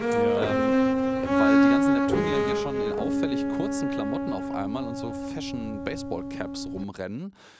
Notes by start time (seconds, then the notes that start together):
0.00 A#3
0.44 C4
1.25 C#4
2.14 G#3
2.99 C#4